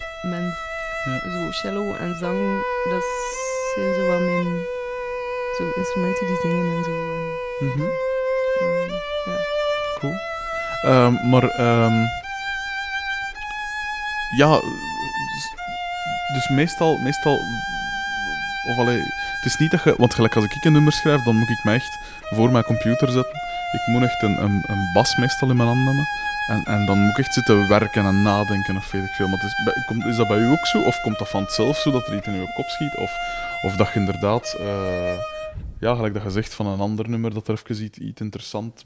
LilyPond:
\new Staff \with { instrumentName = "violin" } { \time 4/4 \tempo 4 = 54 e''2 b'4 c''4 | b'2. c''4 | d''4 e''4 f''4 g''4 | gis''4 a''4 f''4 g''4~ |
g''2 gis''2 | dis''4 f''4 g''4 gis''4 | f''8 g''8 gis''4 g''4 f''4 | dis''4 f''2 dis''4 | }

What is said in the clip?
mens. Ja. Zo cello en zang, dat zijn zo wel mijn zo instrumenten die zingen en zo. En, Mhm. ehm, Cool. Ehm, maar ehm, ja, dus meestal, meestal of allee, het is niet dat je, want gelijk als ik een nummer schrijf, dan moet ik me echt voor mijn computer zetten. Ik moet echt een, een, een bas meestal in mijn hand nemen. En, en dan moet ik echt zitten werken en nadenken of weet ik veel. Maar het is, komt, is dat bij u ook zo? Of komt dat van het zelf zo dat er iets in uw kop schiet? Of, of dat je inderdaad, eh, ja, gelijk dat je zegt van een ander nummer, dat er even iets, iets interessant